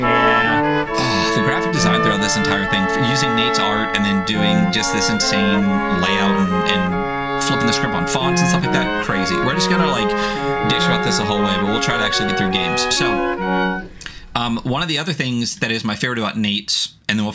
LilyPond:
<<
  \new Staff \with { instrumentName = "oboe" } { \time 4/4 \tempo 4 = 139 a'4. b'8 cis''2 | d''4 f''4 e''2~ | e''2 f''2~ | f''2 dis''2 |
f''2. gis''4 | fis''4 f''4 dis''2 | f''2 dis''4 f''4 | fis''4 gis''2 fis''4 | }
  \new Staff \with { instrumentName = "oboe" } { \time 4/4 e'4 fis'8 gis'8 a'2~ | a'1~ | a'2. ais'4 | c''4 cis''2 c''4 |
cis''2. gis'4 | ais'8 c''8 cis''4. c''16 ais'16 c''4 | cis''2~ cis''16 c''8. cis''4~ | cis''4 dis''4 cis''8 b'8 ais'4 | }
  \new Staff \with { instrumentName = "saxophone" } { \time 4/4 cis'4 d'4 e'2 | a4 d'4 cis'2~ | cis'2 c'4 cis'4 | c'8. dis'16 cis'4 ais'4 gis'4~ |
gis'2. f'4 | dis'4 cis'8 f'8 ais'4 gis'4~ | gis'1 | fis'2 f'4 cis'4 | }
  \new Staff \with { instrumentName = "cello" } { \time 4/4 a4 d4 a2 | f8 e8 d4 a2~ | a2 f4 ais4 | a4 gis4 g4 gis4 |
cis2. f4 | fis8 gis8 ais8 gis8 fis4 gis4 | cis8 dis8 f8 fis8 gis4 cis'8 b8 | ais4 b4 cis'4 fis4 | }
>>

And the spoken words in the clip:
Yeah. oh, the graphic design throughout this entire thing, for using Nate's art and then doing just this insane layout and and flipping the script on fonts and stuff like that, crazy. We're just gonna like dish about this the whole way, but we'll try to actually get through games. So. Um, one of the other things that is my favorite about Nate's, and then we'll